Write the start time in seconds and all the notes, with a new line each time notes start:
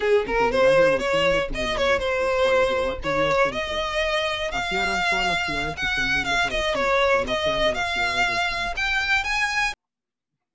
0.00 G#4
0.27 A#4
0.51 C5
0.98 C#5
1.54 D#5
1.77 C#5
1.99 C5
3.03 C#5
3.52 D#5
4.51 F5
5.76 F#5
6.24 F5
6.50 D#5
6.75 C#5
7.27 D#5
7.74 F5
8.76 G5
9.24 G#5